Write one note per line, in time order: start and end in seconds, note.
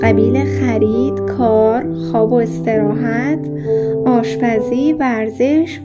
0.01 0.91 G2
0.91 1.36 G3
1.38 1.80 F#3
1.80 2.71 E3
2.72 3.63 D3
3.63 4.53 A3
4.53 4.98 B3